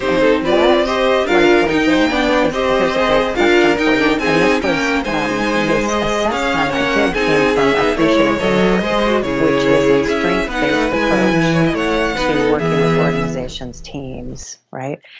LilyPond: <<
  \new Staff \with { instrumentName = "violin" } { \time 4/4 \tempo 4 = 143 c''4 d''4 dis''4 f''4 | g''2 dis''2 | f''4 g''4 gis''4 g''4 | gis''2 dis''4 f''4 |
fis''4 gis''4 e''4 cis''4 | dis''2 cis''2 | e''4 fis''4 gis''2 | fis''2 e''2 | }
  \new Staff \with { instrumentName = "violin" } { \time 4/4 g'8 a'8 b'4 c''4 ais'4~ | ais'8 c''8 d''4 c''2 | ais'2 gis'4 ais'4 | c''2. cis''4~ |
cis''4 gis'2 cis''4~ | cis''4 c''4 gis'2~ | gis'4 b'2~ b'8 cis''16 dis''16 | cis''4 b'8 a'8 gis'2 | }
  \new Staff \with { instrumentName = "viola" } { \time 4/4 dis'4 f'4 g'4 f'4 | dis'4 d'4 g'4 gis'4 | f'4 dis'8 d'8 dis'4 cis'4 | dis'2 gis'2 |
cis'4 dis'4 cis'8 dis'8 e'4 | a'4 gis'8 fis'8 e'2~ | e'4 dis'4 e'2~ | e'4 dis'4 b2 | }
  \new Staff \with { instrumentName = "cello" } { \time 4/4 c'2. d'4 | dis'4 b4 c'2 | d'4 dis'4 c'4 ais4 | gis2. cis'4 |
ais4 c'4 cis'8 b8 a8 gis8 | fis4 gis4 cis2 | cis'4 b8 a8 gis8 fis8 e4 | a4 b4 e2 | }
>>